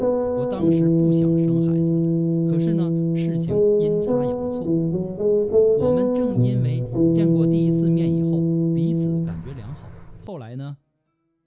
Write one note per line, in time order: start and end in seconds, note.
0.00 0.58 B3
0.59 3.48 E3
3.49 4.06 G#3
4.06 4.64 B3
4.64 4.92 E3
4.92 5.18 F#3
5.18 5.47 G#3
5.51 5.80 A3
5.80 6.35 B3
6.35 6.93 B2
6.94 9.25 E3